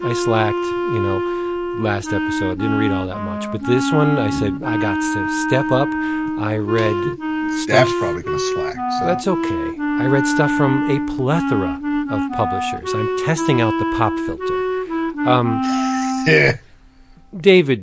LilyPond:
\new Staff \with { instrumentName = "clarinet" } { \time 4/4 \tempo 4 = 117 f'1 | dis'4 cis'4 gis4 cis'4~ | cis'4 dis'2.~ | dis'4 f'4 dis'4 f'4 |
fis'4 b4 e'4 d'4~ | d'2 cis'4 d'8 cis'8 | b4 fis'4 e'2 | fis'4 e'8 d'8 c'2 | }